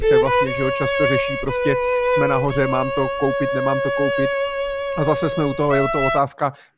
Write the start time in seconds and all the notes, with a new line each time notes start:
0.02 A4
0.25 B4
0.46 C#5
1.47 B4
2.49 C#5
5.69 E5